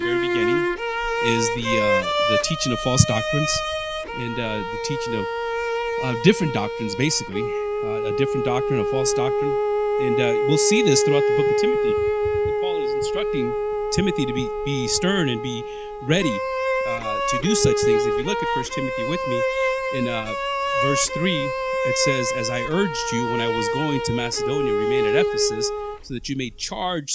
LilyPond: \new Staff \with { instrumentName = "violin" } { \time 4/4 \tempo 4 = 74 f'4 ais'4 c''8 d''8 dis''4~ | dis''4 ais'2.~ | ais'4 gis'2.~ | gis'1~ |
gis'1 | c''4 cis''8 gis'4 ais'8 c''4~ | c''4 cis''4 c''2 | ais'2 gis'2 | }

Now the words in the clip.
very beginning is the uh, the teaching of false doctrines and uh, the teaching of of different doctrines, basically uh, a different doctrine, a false doctrine, and uh, we'll see this throughout the book of Timothy that Paul is instructing Timothy to be be stern and be ready to do such things. If you look at First Timothy with me in verse three it says, As I urged you when I was going to Macedonia, remain at Ephesus, so that you may charge